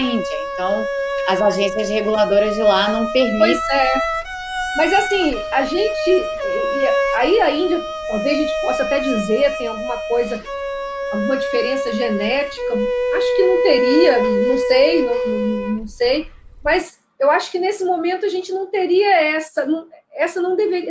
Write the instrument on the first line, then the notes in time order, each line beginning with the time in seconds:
violin
0.00 C#5
2.13 D#5
3.19 E5
4.24 F#5
5.33 D#5
6.39 C#5
7.19 D#5
10.45 C#5
12.56 B4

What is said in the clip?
Índia. Então, as agências reguladoras de lá não permitem. Pois é. Mas, assim, a gente. E aí a Índia, talvez a gente possa até dizer, tem alguma coisa, alguma diferença genética. Acho que não teria, não sei, não, não, sei mas eu acho que nesse momento a gente não teria essa, não, essa não deveria,